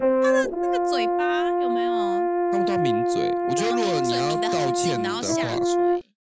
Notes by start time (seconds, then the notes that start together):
0.00 C4
0.51 F4
5.25 E4
5.51 F4